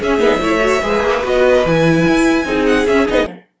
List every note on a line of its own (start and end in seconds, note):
0.00 0.19 C#4
0.00 0.41 G#4
0.00 1.25 E5
0.19 0.40 B3
0.19 0.40 D#4
0.40 0.81 A3
0.40 0.60 E4
0.40 0.82 C#5
0.60 0.80 F#4
0.82 1.02 G#3
0.82 1.23 G#4
0.82 2.45 B4
1.03 1.23 A#3
1.23 1.64 B3
1.23 1.63 F#4
1.23 1.66 D#5
1.65 2.06 E3
1.65 2.45 E4
1.65 2.66 G#5
2.07 2.45 E4
2.45 2.86 C4
2.45 2.86 D#4
2.45 3.26 G#4
2.66 2.86 F#5
2.86 3.08 C#4
2.86 3.07 C#4
2.86 3.07 E5
3.07 3.26 B3
3.07 3.26 D#4
3.07 3.26 D#5